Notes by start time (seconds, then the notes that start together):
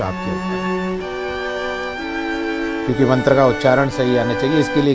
0.00 F#3 F#4 C#5 A5
0.99 B3 D5 G5
1.97 C#4 E4 A4
2.91 D4 F#5
3.90 B3 B4 G5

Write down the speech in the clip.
आपके ऊपर है। क्योंकि मंत्र का उच्चारण सही आना चाहिए, इसके लिए